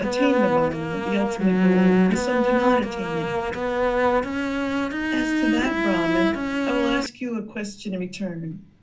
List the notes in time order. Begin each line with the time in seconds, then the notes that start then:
0.03 B3
0.72 A#3
1.40 F#3
2.14 B3
2.83 A#3
3.54 B3
4.23 C#4
4.91 D#4
5.64 E4
6.35 C#4